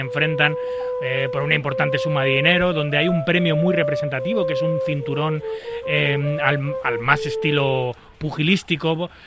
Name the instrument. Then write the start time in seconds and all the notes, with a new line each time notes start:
horn
0.00 B4
1.64 C5
2.69 D5
2.89 E5
3.33 D5
4.15 C5
4.98 A#4
5.40 A4
5.63 A#4
5.82 C5
6.02 A4
6.22 D5
6.65 C5
6.84 A#4
7.07 A4